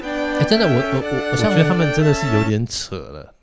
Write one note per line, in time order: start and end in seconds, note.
0.00 0.50 B3
0.00 0.51 D4
0.00 0.52 D5
0.00 1.02 G5
0.51 1.02 C#4
0.51 2.50 A4
0.51 1.01 E5
1.01 2.02 D4
1.01 1.99 D5
1.01 1.77 F#5
1.77 2.02 G5
1.99 2.50 C#4
1.99 2.49 E5
1.99 2.50 A5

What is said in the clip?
哎、欸，真的，我我我我觉得他们真的是有点扯了。